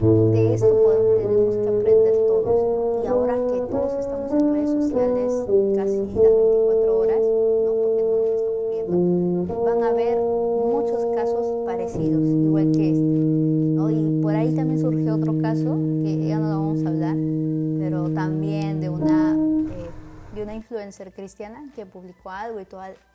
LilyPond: \new Staff \with { instrumentName = "tuba" } { \time 4/4 \tempo 4 = 98 a,4 a4 gis4 a4 | ais4 b4 cis'4 d'4 | b4 g4 a2~ | a2~ a8 f4 ais8~ |
ais2.~ ais8 dis8~ | dis1~ | dis1~ | dis2. dis'4 | }